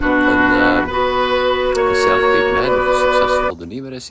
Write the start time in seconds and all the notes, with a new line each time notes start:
0.00 B2 D4 F#4 B4
0.87 B3 F#4 B4
1.74 A#3 C#5
2.63 B3 B4 D5